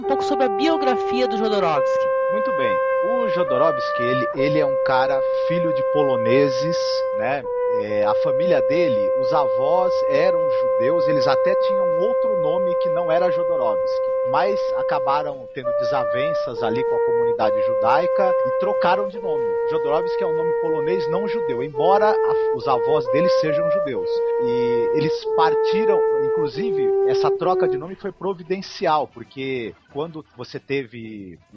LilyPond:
\new Staff \with { instrumentName = "horn" } { \time 4/4 \tempo 4 = 69 g'2 c''2 | d''4 c''2.~ | c''8 b'8 c''2.~ | c''1~ |
c''2 d''4 ais'4 | c''2 ais'2~ | ais'4 a'4 ais'8 c''8 d''8 ais'8~ | ais'4 a'4. g'4 fis'8 | }